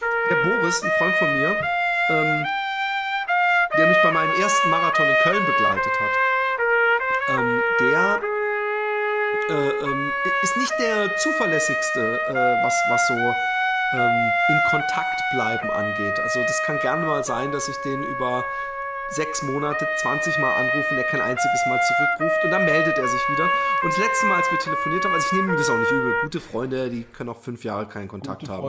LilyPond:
\new Staff \with { instrumentName = "trumpet" } { \time 4/4 \tempo 4 = 73 ais'4 dis''4 f''4 g''4 | f''8 dis''8 cis''4 dis''8 cis''8 c''4 | ais'8 c''16 cis''16 ais'4 gis'2 | cis''4 dis''2 f''4 |
fis''4 f''4 fis''4 dis''4~ | dis''4 cis''2. | dis''2 f''4 dis''4 | cis''4 c''4 cis''4 ais'4 | }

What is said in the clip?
Der Boris, ein Freund von mir, ähm, der mich bei meinem ersten Marathon in Köln begleitet hat, ähm, der äh, ähm, ist nicht der zuverlässigste, äh, was, was so ähm, in Kontakt bleiben angeht. Also das kann gerne mal sein, dass ich den über sechs Monate 20 Mal anrufe und er kein einziges Mal zurückruft und dann meldet er sich wieder. Und das letzte Mal, als wir telefoniert haben, also ich nehme mir das auch nicht übel. Gute Freunde, die können auch fünf Jahre keinen Kontakt haben.